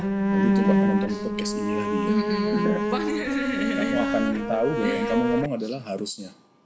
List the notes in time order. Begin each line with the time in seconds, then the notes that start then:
0.00 G3
1.08 G#3
3.25 C#4
4.35 A#3